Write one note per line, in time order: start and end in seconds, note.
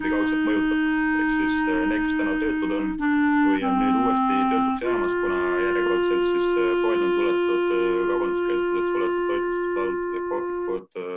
0.00 2.98 D#4
2.98 3.58 D4
3.59 4.79 C4
4.81 10.79 F4